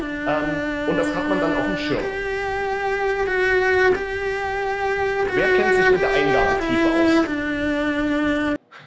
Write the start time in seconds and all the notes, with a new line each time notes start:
0.00 D4
2.00 G4
3.27 F#4
3.95 G4
5.28 F#4
5.95 G4
6.58 E4
7.26 D4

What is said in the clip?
Ähm, und das hat man dann auf dem Schirm. Wer kennt sich mit der Eingabetiefe aus?